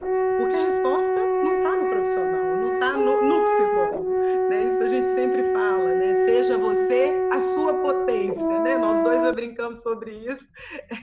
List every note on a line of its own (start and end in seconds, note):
0.01 2.94 F#4
2.94 3.93 G#4
3.95 8.36 F#4
8.36 9.34 E4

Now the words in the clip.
Porque a resposta não está no profissional, não está no, no, psicólogo, né? Isso a gente sempre fala, né? Seja você a sua potência, né? Nós dois já brincamos sobre isso.